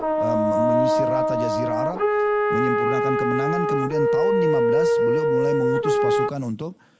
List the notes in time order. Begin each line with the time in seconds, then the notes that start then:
0.00 D#4
1.98 G#4
3.90 A#4
5.82 G#4